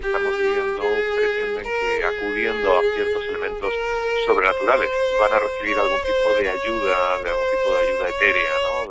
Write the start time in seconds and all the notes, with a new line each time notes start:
0.02 G4
0.79 G#4
1.63 A#4
2.00 G#4
3.61 A#4
4.46 C5
5.65 C#5
6.03 C5
6.44 C#5
7.25 C5
8.06 C#5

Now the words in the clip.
estamos viviendo pretenden que acudiendo a ciertos elementos sobrenaturales van a recibir algún tipo de ayuda, de algún tipo de ayuda etérea, ¿no?